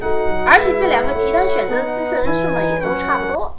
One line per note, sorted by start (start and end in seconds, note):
0.00 0.28 A3
0.00 0.56 D#4
0.00 0.54 F#4
0.00 0.57 F#5
0.28 0.56 F#3
0.54 1.13 G#3
0.54 1.68 E4
0.54 1.10 B4
0.54 0.84 E5
0.84 2.24 F#5
1.12 1.67 A3
1.12 1.68 C#5
1.67 2.23 B3
1.67 2.25 D#4
1.67 3.08 B4
2.24 2.80 E3
2.24 2.52 E4
2.24 2.81 G#5
2.52 2.80 D#4
2.80 3.35 F#3
2.80 3.35 C#4
2.80 3.35 F#5
3.08 3.35 A#4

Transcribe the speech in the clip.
而且这两个极端选择的支持人数呢，也都差不多。